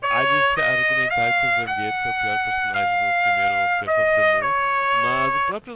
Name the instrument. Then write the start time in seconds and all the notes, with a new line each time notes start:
trumpet
0.02 C#5
0.56 D#5
1.10 F5
1.66 F#5
2.73 F5
3.86 D#5
4.41 C#5